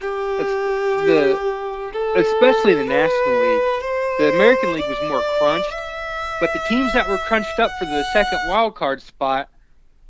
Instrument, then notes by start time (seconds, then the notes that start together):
violin
0.01 G4
1.93 A4
2.87 B4
3.81 C5
4.77 D5
5.69 E5
7.63 F#5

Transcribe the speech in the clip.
It's the especially in the National League, the American League was more crunched, but the teams that were crunched up for the second wild card spot